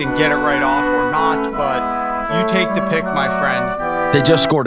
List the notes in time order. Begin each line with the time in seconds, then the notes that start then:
0.00 B2 D4 F#4 B4
0.75 B3
1.13 A3 C#4
1.51 G#3 B3 E4
2.27 A3 C#5
2.68 G3
3.00 F#3 F#4 D5
3.77 E3 B3 G4
4.14 C#4 E5